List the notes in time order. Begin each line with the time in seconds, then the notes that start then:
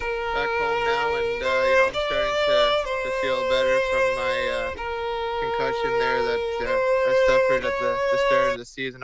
0.00 A#4
1.42 C5
1.93 D5
2.84 C5
4.77 A#4
6.65 C5
7.62 C#5